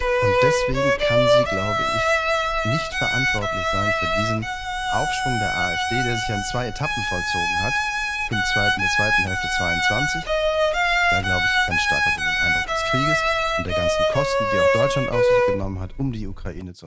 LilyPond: \new Staff \with { instrumentName = "violin" } { \time 4/4 \tempo 4 = 123 b'4. cis''8 d''4 e''4~ | e''2 fis''4 e''4~ | e''4 fis''2.~ | fis''2 gis''2~ |
gis''4 fis''4 gis''4 fis''4~ | fis''4 dis''4 f''4 fis''4 | gis''4 fis''4 e''2 | dis''4 cis''2 b'4 | }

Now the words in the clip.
Und deswegen kann sie, glaube ich, nicht verantwortlich sein für diesen Aufschwung der AfD, der sich ja in zwei Etappen vollzogen hat. Im zweiten, der zweiten Hälfte 22. Da glaube ich ganz stark unter dem Eindruck des Krieges und der ganzen Kosten, die auch Deutschland auf sich genommen hat, um die Ukraine zu